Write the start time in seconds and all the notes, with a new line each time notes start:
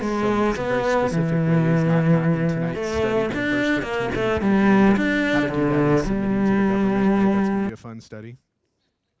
0.00 G#3
0.55 B3
1.11 E3
2.74 A3
3.33 D4
3.82 A#3
4.15 A3
4.41 G3
4.96 D4
5.49 D3
6.05 G3